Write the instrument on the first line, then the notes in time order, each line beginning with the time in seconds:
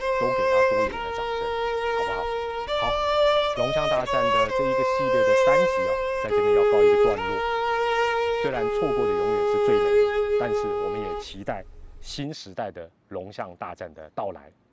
violin
0.00 C5
0.92 A#4
2.67 D5
3.56 D#5
4.06 C#5
4.49 C5
6.28 G#4
7.17 A#4
8.54 G#4